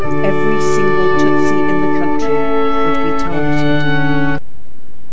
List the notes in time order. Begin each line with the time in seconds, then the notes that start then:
0.00 D3 F#4 A4 D5
1.13 D4
2.19 A3 C#4 E5
3.30 D3 D4 F#5
3.84 C#4